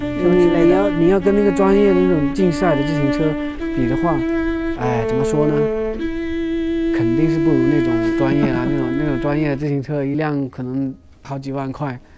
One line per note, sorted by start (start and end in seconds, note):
0.00 1.19 D4
1.19 2.37 C#4
2.37 3.57 D4
3.59 4.79 E4
4.79 5.99 A3
5.99 9.59 E4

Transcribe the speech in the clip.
什么你之类的你要你要跟那个专业的那种竞赛的自行车比的话，哎，怎么说呢？肯定是不如那种专业啊， 那种那种专业的自行车，一辆可能好几万块，